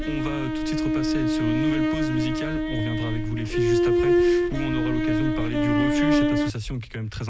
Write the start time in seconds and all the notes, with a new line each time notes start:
0.00 D#4
3.51 F4
4.52 D#4
5.51 D4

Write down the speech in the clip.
On va euh, tout de suite repasser sur une nouvelle pause musicale. On reviendra avec vous, les filles, juste après, où on aura l'occasion de parler du refuge, cette association qui est quand même très